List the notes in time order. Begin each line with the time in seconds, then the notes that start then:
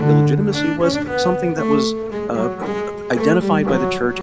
0.00 D3
0.54 D4
0.80 C#4
0.93 D4
1.06 B3
1.58 A3
2.10 G#3
2.35 F#3
2.64 G#3
3.18 A3
3.40 G3
3.71 F#3